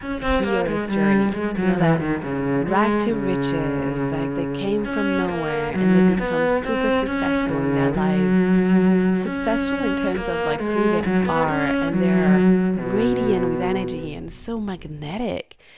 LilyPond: \new Staff \with { instrumentName = "cello" } { \time 4/4 \tempo 4 = 136 cis'8 c'8 ais8 gis8 g4 gis8 fis8 | e8 dis8 cis4 gis4 cis4~ | cis2. cis'4 | ais4 fis4 b4 c'4 |
cis'4 cis4 fis2~ | fis4 cis'2 ais4 | gis4 fis8 b8 cis'4 fis4~ | fis4 b,2. | }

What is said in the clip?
hero's journey, you know, that rag to riches, like they came from nowhere and they become super successful in their lives. Successful in terms of like who they are and they're radiant with energy and so magnetic